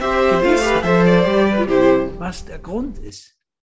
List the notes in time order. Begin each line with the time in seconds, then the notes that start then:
0.00 C4 G4 C5 E5
0.41 A3 F4 F5
0.61 G4 B4
0.82 F3 A4 C5 E5
1.05 D5
1.24 G3 G4
1.50 B4
1.58 F4
1.66 C3 E4 G4 C5